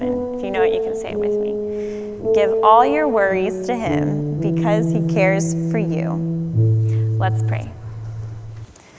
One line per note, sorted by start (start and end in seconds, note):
0.00 0.53 B3
0.53 1.08 A3
1.10 2.19 G#3
2.22 3.27 A3
3.27 3.82 F#3
3.86 4.37 D3
4.37 6.53 E3
6.53 7.62 A2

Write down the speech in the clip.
If you know it, you can say it with me. Give all your worries to him because he cares for you. Let's pray.